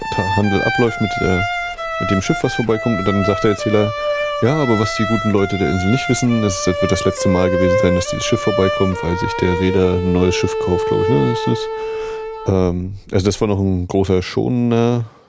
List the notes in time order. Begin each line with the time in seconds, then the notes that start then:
0.00 A5
0.43 G5
0.86 F5
1.77 E5
2.23 F5
2.43 G5
2.69 E5
3.58 D5
4.44 E5
5.37 F5
6.28 D5
7.16 C5
8.04 D5
8.91 A#4
9.82 A4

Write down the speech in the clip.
Handel abläuft mit der mit dem Schiff, was vorbeikommt. Und dann sagt der Erzähler, ja, aber was die guten Leute der Insel nicht wissen, es wird das letzte Mal gewesen sein, dass dieses Schiff vorbeikommt, weil sich der Räder ein neues Schiff kauft, glaube ich. Ne? Das ist, ähm, also das war noch ein großer schonender,